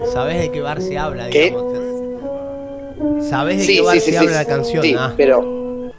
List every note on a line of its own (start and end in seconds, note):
0.00 0.72 B3
0.75 1.48 F#3
1.48 2.21 B3
2.21 2.95 C#4
2.99 3.72 D4
3.72 4.44 A3
4.44 5.18 A#3
5.20 5.91 B3